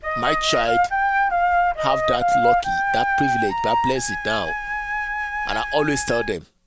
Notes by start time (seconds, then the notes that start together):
0.02 D#5
0.66 F5
0.90 G5
1.30 F5
1.75 D#5
2.19 F5
2.63 G5
3.49 A#5
3.94 G#5